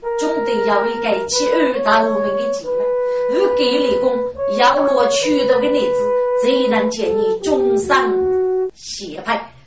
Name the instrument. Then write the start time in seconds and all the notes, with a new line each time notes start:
horn
0.02 A#4
1.32 B4
1.73 C#5
2.63 B4
4.35 C#5
5.22 B4
6.96 A4
7.41 G4
7.83 F#4